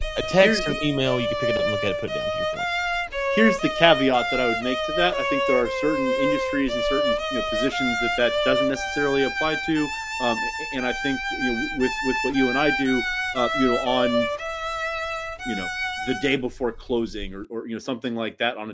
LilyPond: \new Staff \with { instrumentName = "violin" } { \time 4/4 \tempo 4 = 117 dis''2 d''2 | dis''4 f''4 cis''4 dis''4 | f''4 dis''4 cis''4 c''4~ | c''4 d''4 dis''4 f''4 |
d''4 g''2 a''4~ | a''4 g''2 a''4 | g''4 fis''4 e''4 d''4 | e''2 fis''2 | }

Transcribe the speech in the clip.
A text or email, you can pick it up and look at it, put it down. To your point, here's the caveat that I would make to that. I think there are certain industries and certain you know positions that that doesn't necessarily apply to, um, and I think you know with with what you and I do, uh, you know, on you know the day before closing or, or you know something like that on a